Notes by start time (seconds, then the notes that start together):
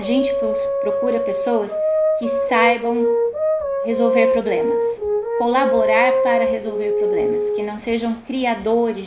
0.00 C#5
1.68 D#5
2.22 C#5
2.48 B4
2.79 A#4
3.33 D#5
3.61 C#5
3.89 C5
4.42 A#4
4.98 G#4
5.22 A#4
5.51 C5
6.63 G#4